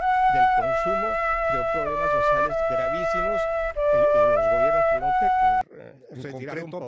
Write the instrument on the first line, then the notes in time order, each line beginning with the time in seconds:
flute
0.00 F#5
0.61 E5
1.85 D5
2.48 E5
3.75 D5
4.36 E5
4.99 F#5